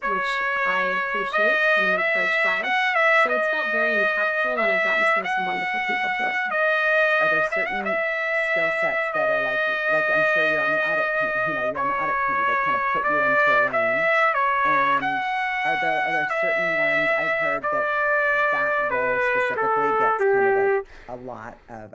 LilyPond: \new Staff \with { instrumentName = "trumpet" } { \time 4/4 \tempo 4 = 92 cis''2 dis''4 e''4 | fis''8 e''8 dis''2 e''4 | fis''2 dis''4. e''16 fis''16 | e''2 dis''2~ |
dis''2 cis''2 | d''4 e''4 cis''4 fis''4~ | fis''4 e''2 d''4~ | d''4 b'4 a'4 g'4 | }